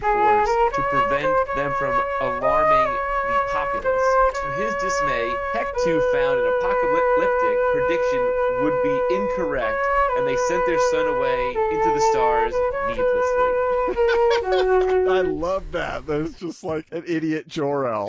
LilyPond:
\new Staff \with { instrumentName = "flute" } { \time 4/4 \tempo 4 = 125 gis'4 ais'8 cis''4 c''8 cis''4~ | cis''4 dis''4 cis''2 | c''4 cis''2. | b'1~ |
b'1 | cis''4 b'2. | a'2 b'8 cis''8 b'4~ | b'4 ais'4 fis'2 | }